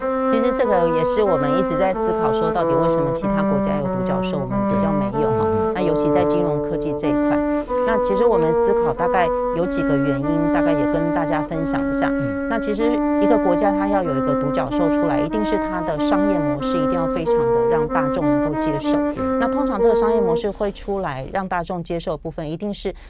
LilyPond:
\new Staff \with { instrumentName = "bassoon" } { \time 4/4 \tempo 4 = 94 c'4 b4 c'4 a4 | e4 g4 fis4 g4 | a4 d2 d'4 | b4 ais4 b4 cis'4 |
d'2 cis'2 | d'2 c'4 d'4 | dis'4 d'4 c'4 ais4 | c'8 d'8 dis'8 d'8 c'4 ais4 | }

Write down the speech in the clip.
其实这个也是我们一直在思考，说到底为什么其他国家有独角兽，我们比较没有哈？那尤其在金融科技这一块，那其实我们思考大概有几个原因，大概也跟大家分享一下。嗯，那其实一个国家它要有一个独角兽出来，一定是它的商业模式一定要非常的让大众能够接受。对，那通常这个商业模式会出来让大众接受的部分，一定是